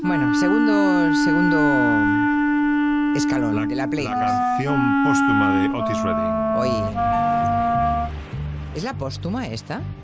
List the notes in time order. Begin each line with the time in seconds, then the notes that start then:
0.00 D4
4.05 B3
4.63 C#4
5.76 A3
6.92 A#3